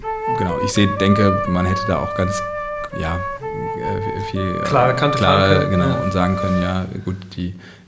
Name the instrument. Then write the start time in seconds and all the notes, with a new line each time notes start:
flute
0.02 A4
0.47 B4
0.73 C#5
0.96 D5
1.44 C#5
1.92 D5
2.90 C#5
3.40 A4
4.34 D5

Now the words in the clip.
Genau, ich sehe, denke, man hätte da auch ganz, ja, äh, viel äh, klare Kante klare, genau, ja. und sagen können, ja, gut, die